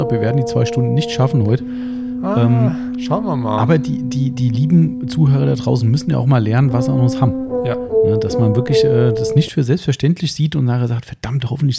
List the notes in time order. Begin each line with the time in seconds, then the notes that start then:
0.00 A#3
1.58 B3
6.69 C4
7.49 B3
7.89 A3
8.29 B3
8.67 A3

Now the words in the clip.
ab, wir werden die zwei Stunden nicht schaffen heute. Ah, ähm, schauen wir mal. Aber die, die, die lieben Zuhörer da draußen müssen ja auch mal lernen, was sie an uns haben. Ja. Ne, dass man wirklich äh, das nicht für selbstverständlich sieht und nachher sagt, verdammt, hoffentlich